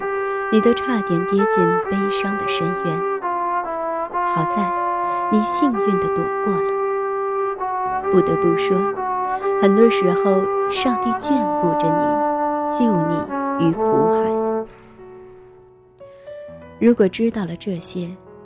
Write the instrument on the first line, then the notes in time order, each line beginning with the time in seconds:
trombone
0.00 G4
1.38 A4
1.84 G4
3.22 F4
3.64 E4
4.12 F4
5.73 G4
7.59 F#4
8.03 G4
8.95 F#4
9.41 G4
10.75 F#4
11.22 D4
13.27 C#4
13.74 A3